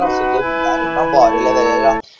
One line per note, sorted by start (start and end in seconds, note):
0.00 0.42 D#4
0.00 0.40 F#4
0.00 1.19 B4
0.00 0.39 F#5
0.39 2.00 E4
0.39 0.82 E4
0.39 1.20 G#5
0.83 1.23 E3
1.19 2.00 A3
1.19 2.00 C#5
1.19 2.00 A5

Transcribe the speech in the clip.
altså Du verden han bare leverer